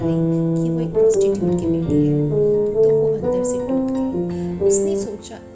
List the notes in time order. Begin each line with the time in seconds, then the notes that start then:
0.00 E3
0.93 A3
1.13 G3
1.41 F3
1.61 E3
1.87 D3
2.30 G#3
2.74 A3
3.22 B3
3.67 C4
4.12 F3
4.59 G3